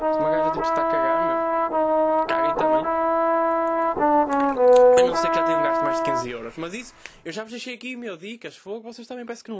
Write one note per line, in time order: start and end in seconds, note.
0.00 0.57 D#4
0.58 1.71 E4
1.71 2.27 D#4
2.27 2.55 E4
2.59 2.83 D#4
2.83 3.96 E4
3.98 4.27 D4
4.27 4.55 C#4
4.55 5.11 B3
5.13 6.26 E4